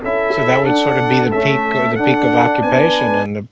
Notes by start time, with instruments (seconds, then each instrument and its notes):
0.00 tuba C#4, trombone E4, horn A4, trumpet E5
0.63 trombone D4, tuba D4, trumpet F#5
1.31 trombone A3, tuba C#4, trumpet E5
1.95 trombone D4, tuba D4, trumpet F#5
2.62 tuba B3, horn B4, trumpet G#5